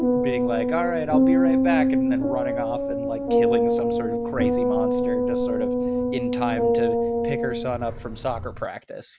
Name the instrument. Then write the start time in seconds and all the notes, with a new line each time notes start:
tuba
0.00 B3
1.11 C4
2.21 C#4
3.27 A#3
4.38 B3
6.56 A#3